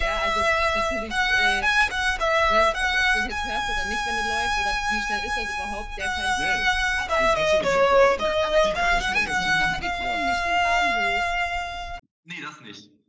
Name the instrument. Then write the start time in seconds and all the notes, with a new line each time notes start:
violin
0.00 E5
1.10 F#5
1.62 G#5
1.90 F#5
2.20 E5
2.74 F#5
3.30 G#5
5.99 F#5
7.09 E5
7.35 D#5
7.63 C#5
8.19 D#5
8.75 F5
9.00 F#5
9.14 G#5
9.26 F#5
9.82 F5